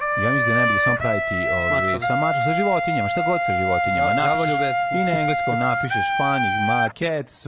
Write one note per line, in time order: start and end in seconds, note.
0.00 0.98 D5
0.99 1.98 E5
2.01 5.89 F5
5.89 6.88 G5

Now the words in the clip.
ja mislim da je najbolje samo praviti ovaj, mačkom. sa mačkom, sa životinjama, šta god sa životinjama. Ja, napišeš. I na engleskom napišeš funny, ma, cats,